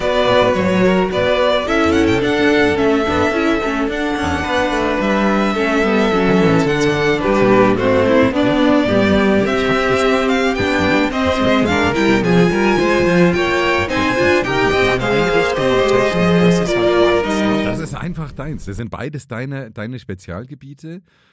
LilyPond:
<<
  \new Staff \with { instrumentName = "violin" } { \time 4/4 \tempo 4 = 108 d''4 cis''4 d''4 e''8 fis''16 g''16 | fis''4 e''2 fis''4~ | fis''4 e''2. | fis''4 b'4 c''4 d''4~ |
d''4 e''4. f''8 g''4 | dis''4 f''8 g''8 gis''2 | g''4 gis''4 g''4 f''4 | dis''2 d''4 dis''4 | }
  \new Staff \with { instrumentName = "violin" } { \time 4/4 b'4. ais'8 b'4 a'4~ | a'1 | b'2 a'2~ | a'4 g'4 fis'8 e'8 d'4 |
g'1 | c''4 ais'4 gis'8 ais'8 c''4 | cis''4 c''4 ais'8 dis''8 c''4~ | c''2 ais'2 | }
  \new Staff \with { instrumentName = "viola" } { \time 4/4 fis'2. e'4 | d'4 cis'8 d'8 e'8 cis'8 d'4~ | d'2 cis'8 b8 cis'4 | d'2 c'4 b4~ |
b4 c'2 d'4 | c'4 d'8 e'8 f'2~ | f'4 dis'8 f'8 g'4 gis'4 | g'4 gis'4 f'4 dis'4 | }
  \new Staff \with { instrumentName = "cello" } { \time 4/4 b4 fis4 b4 cis'4 | d'4 a8 b8 cis'8 a8 d'8 cis'8 | b8 a8 g4 a8 g8 fis8 e8 | d4 g4 a4 b4 |
g4 c'2 b4 | c'8 gis4 g8 f8 g8 gis8 f8 | ais4 c'8 d'8 dis'8 c'8 gis8 ais8 | c'8 gis8 f4 ais4 g4 | }
>>